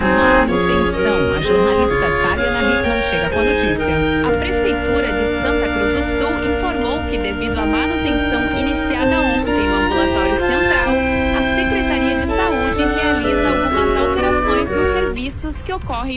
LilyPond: <<
  \new Staff \with { instrumentName = "oboe" } { \time 4/4 \tempo 4 = 127 gis'4 cis''4 dis''2 | cis''4 f''4 g''4 gis''4 | g''4 f''2.~ | f''1 |
g''2. a''4 | ais''2 a''4 g''4~ | g''2 a''8 g''8 fis''4 | e''2 d''4 cis''4 | }
  \new Staff \with { instrumentName = "clarinet" } { \time 4/4 dis'4 gis'4 ais'4 gis'4~ | gis'4 cis''2 c''4 | ais'1~ | ais'1~ |
ais'2. c''4 | ais'4 c''2.~ | c''2 a'2 | b'4 fis'4. gis'8 ais'4 | }
  \new Staff \with { instrumentName = "cello" } { \time 4/4 c'4 cis'2 c'4 | f'4 gis'4 ais'4 dis'4~ | dis'4 d'2.~ | d'1 |
dis'1 | f'4 g'4 f'4 e'4~ | e'2. d'4~ | d'4 cis'4 d'8 e'8 fis'4 | }
  \new Staff \with { instrumentName = "tuba" } { \time 4/4 fis4 f4 fis4 gis4 | cis4 cis'8 c'8 ais4 gis4 | dis4 ais2.~ | ais1 |
dis'4 d'4 cis'4 c'4 | d'4 e'4 f'4 c'4~ | c'2 cis'4 d'4 | gis8 fis8 gis8 ais8 b4 fis4 | }
>>